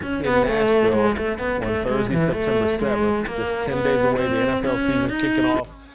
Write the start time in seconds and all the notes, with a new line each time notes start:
0.02 C#4
0.25 B3
0.46 A3
0.92 G#3
1.17 A3
1.38 B3
1.64 A3
1.88 G#3
2.11 E3
2.33 A3
2.79 G#3
3.26 A#3
3.70 B3
4.17 C4
4.65 C#4
5.09 D#4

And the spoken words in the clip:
in Nashville on Thursday, September 7th. Just 10 days away. The NFL season's kicking off.